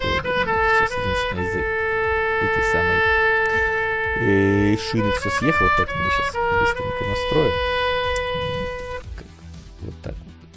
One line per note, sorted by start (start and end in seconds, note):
0.00 0.20 C5
0.24 0.46 B4
0.46 0.90 A4
0.90 1.35 B4
1.36 4.97 A4
4.97 5.19 B4
5.20 5.41 C#5
5.41 5.86 D5
5.86 6.31 C#5
6.33 6.74 A#4
6.74 9.00 B4